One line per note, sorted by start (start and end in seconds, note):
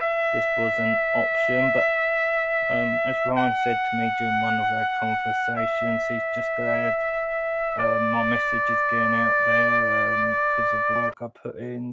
0.00 3.33 E5
3.35 5.56 F#5
5.56 7.78 E5
7.78 11.11 D5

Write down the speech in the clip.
this was an option, but um, as Ryan said to me during one of our conversations, he's just glad uh, my message is getting out there because um, of the work I put in.